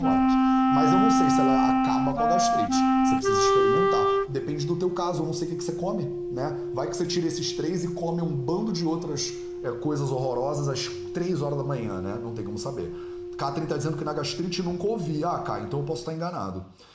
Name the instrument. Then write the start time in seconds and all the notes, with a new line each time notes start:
clarinet
0.00 C4
2.14 A#3
2.67 C4
3.21 G4
4.26 F4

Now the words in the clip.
lácteos. Mas eu não sei se ela acaba com a gastrite. Você precisa experimentar. Depende do teu caso, eu não sei o que, você come, né? Vai que você tira esses três e come um bando de outras é, coisas horrorosas às 3 horas da manhã, né? Não tem como saber. Catherine está dizendo que na gastrite nunca ouvi. Ah, Cá, então eu posso estar enganado.